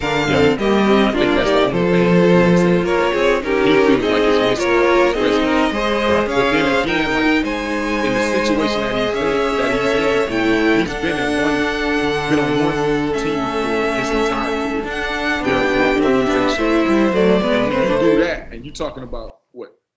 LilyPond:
<<
  \new Staff \with { instrumentName = "violin" } { \time 4/4 \tempo 4 = 105 f''4 dis''4 d''4 c''4~ | c''4 cis''4 ais'4 dis''4 | cis''4 dis''2 f''4 | g''4 gis''2 dis''4 |
e''2 g''4 fis''4~ | fis''2. e''4~ | e''2 fis''4 g''4 | e''2 d''4 c''4 | }
  \new Staff \with { instrumentName = "violin" } { \time 4/4 ais'8 a'8 g'4 f'8 g'8 a'4~ | a'4 ais'8 gis'8 g'4 gis'4 | ais'4 gis'8 ais'8 c''4 cis''8 c''8 | ais'4 c''2. |
cis''2. a'4~ | a'1~ | a'2. g'4~ | g'4 c''4. b'4 a'8 | }
  \new Staff \with { instrumentName = "viola" } { \time 4/4 d'8 c'8 ais8 c'8 d'8 dis'8 f'4~ | f'2 dis'2 | f'4 dis'4 gis'2 | dis'2. gis'4~ |
gis'4 a'4 e'4 d'4~ | d'2. cis'4~ | cis'2 d'2 | c'8 d'8 e'4 a8 b8 c'16 d'16 e'8 | }
  \new Staff \with { instrumentName = "cello" } { \time 4/4 d4 g4 ais4 f4~ | f4 ais8 c'8 cis'4 c'4 | ais4 c'4 gis4 cis'4 | dis'4 gis2. |
cis'2 a4 d'4~ | d'4 d2 a4~ | a2 d'4 b4 | c'8 b8 a8 g8 fis8 gis8 a4 | }
>>